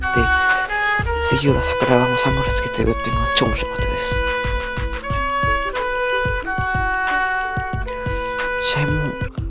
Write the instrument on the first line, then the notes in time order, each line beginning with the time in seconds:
oboe
0.01 F#4
0.68 G#4
1.05 A#4
1.43 B4
2.86 C#5
3.57 B4
5.02 C#5
5.72 B4
6.44 F#4
7.86 B4